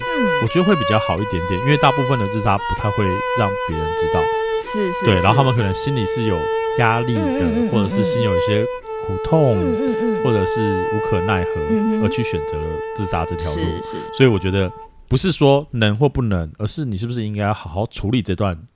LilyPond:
\new Staff \with { instrumentName = "violin" } { \time 4/4 \tempo 4 = 129 b'4 cis''4. b'4.~ | b'4. ais'8 b'2 | a'2 b'2 | a'1~ |
a'4 b'2 a'4~ | a'1~ | a'1~ | a'1 | }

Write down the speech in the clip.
嗯，我觉得会比较好一点点，因为大部分的自杀不太会让别人知道。是是，对，然后他们可能心里是有压力的，嗯嗯嗯嗯，或者是心有一些。苦痛，嗯嗯嗯，或者是无可奈何，而去选择了自杀这条路。是是，所以我觉得不是说能或不能，而是你是不是应该要好好处理这段